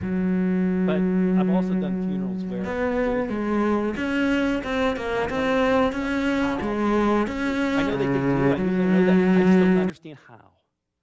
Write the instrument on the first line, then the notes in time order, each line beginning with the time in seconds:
cello
0.02 F#3
2.64 B3
3.29 G#3
3.97 C#4
4.63 C4
4.96 A#3
5.29 C4
5.92 C#4
6.61 G#3
7.27 C#4
7.92 C#3
8.57 F#3